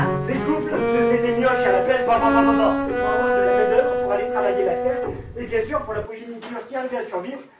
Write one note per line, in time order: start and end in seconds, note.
0.00 0.36 F#3
0.37 0.72 G#3
0.77 1.44 A#3
1.44 2.15 B3
2.18 2.89 C#4
2.89 5.04 B3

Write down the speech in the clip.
Les couples faisaient des mioches à l'appel, bah, bah, bah, bah, bah, pour avoir de la main-d'œuvre, pour aller travailler la terre. Et bien sûr, pour la progéniture qui arrivait à survivre,